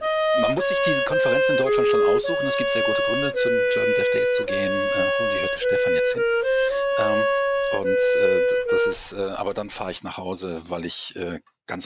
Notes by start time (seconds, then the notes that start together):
0.00 D#5
0.56 C#5
1.09 C5
1.64 G#4
2.23 C#5
3.34 B4
4.47 C#5
5.60 B4
6.16 A#4
6.43 C5
6.70 C#5
7.82 B4
8.65 A#4